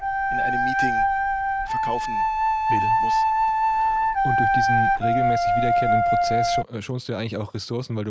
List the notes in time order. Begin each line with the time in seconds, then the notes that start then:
0.00 G5
1.66 A5
4.14 G5
5.00 F5